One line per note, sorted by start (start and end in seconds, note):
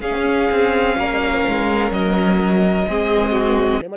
0.00 0.49 C#4
0.00 2.87 C#4
0.00 0.95 G#4
0.00 1.91 F5
0.51 0.97 C4
0.97 1.44 A#3
0.97 2.87 A#4
1.48 1.90 G#3
1.90 2.86 F#3
1.90 3.82 D#5
2.87 3.82 G#3
2.87 3.82 C4
2.87 3.32 G#4
3.32 3.79 F#4